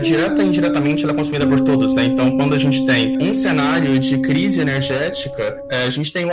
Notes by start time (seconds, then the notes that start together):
0.00 E4
0.27 D4
1.39 C4
4.72 C#4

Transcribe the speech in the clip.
direta e indiretamente, ela é consumida por todos, né? Então, quando a gente tem um cenário de crise energética, é, a gente tem um